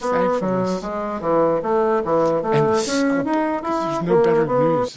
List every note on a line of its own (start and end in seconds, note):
0.01 0.40 B3
0.40 0.81 F#3
0.81 1.21 G#3
1.21 1.61 E3
1.62 2.03 A3
2.04 2.42 E3
2.42 2.82 A3
2.86 3.24 C#4
3.24 3.62 D#4
3.62 4.03 E4
4.08 4.46 A#3
4.46 4.86 B3